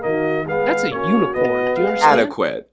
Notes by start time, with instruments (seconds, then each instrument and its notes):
0.00 tuba D#3, trombone A#3, horn F#4, trumpet D#5
0.45 tuba G#3, trombone B3, horn G#4, trumpet F5
0.90 tuba A#3, trombone C#4, horn F#4, trumpet C#5
1.33 trombone B3, tuba B3, trumpet D#5
1.75 tuba G#3, horn G#4, trumpet F5